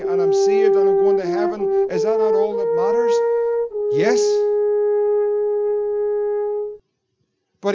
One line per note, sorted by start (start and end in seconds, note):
0.00 1.23 G4
1.23 1.54 F4
1.57 1.88 G4
1.90 2.50 A4
2.50 3.71 A#4
3.71 6.80 G#4